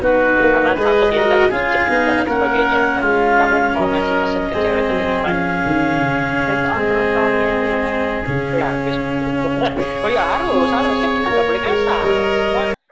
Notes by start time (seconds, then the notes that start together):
0.00 B3 D#4 F#4 B4
0.40 A#3
0.75 G#3 G#4 B4 D#5
1.12 F#4 A#4
1.49 C#4 F4 G#4 F5
1.88 B3 D#4
2.25 A#3 C#4 A#4 F#5
3.00 G#3 F4 F5
3.73 F#3 A#4 D#5
4.53 G#3 C4 G#4
4.89 F#3
5.23 F3 F5
5.29 C#4
5.65 D#3
6.00 C#3
6.73 G#3 C4 D#5
8.24 C#3 C#4 F5
9.76 C#4 G#4 C#5
10.51 C4
11.24 A#3 A#4
11.64 G#3
11.98 G3 D#5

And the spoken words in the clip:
Karena takut itu Yes. tadi dijudge dan lain sebagainya. Nah, kamu mau ngasih pesan ke cewek tuh kayak gimana? Based on true story aja ya. Ya, based on- Oh ya harus, harus kan kita nggak boleh ngasal. Semua